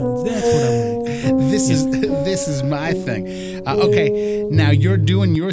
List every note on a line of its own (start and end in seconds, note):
0.00 0.40 B3
0.40 1.22 A#3
1.23 2.05 C4
2.08 2.85 C#4
2.85 3.68 F#3
3.70 4.52 G#3
4.53 5.35 G#2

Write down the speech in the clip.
that's what I wanted. this yeah. is this is my thing. Uh, okay, yeah. now you're doing your